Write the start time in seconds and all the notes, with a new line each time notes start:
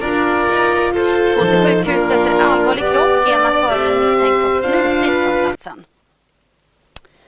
0.00 D4 F4 A#4 D5
0.49 D#4
0.91 F4 A4 C5
1.40 F3 D#4
1.84 A#3 D4 F4 A#4
2.77 B3 G4 D5
3.25 D4
3.69 C4 G4 E5
4.18 C5
4.61 D4 F4 F5
5.07 B4